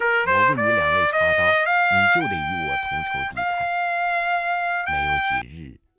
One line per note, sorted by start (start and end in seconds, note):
0.00 0.26 A#4
0.26 0.54 C5
0.56 1.12 D5
1.12 1.65 D#5
1.65 2.20 F5
2.20 3.32 G5
3.36 4.86 F5
4.86 5.41 G5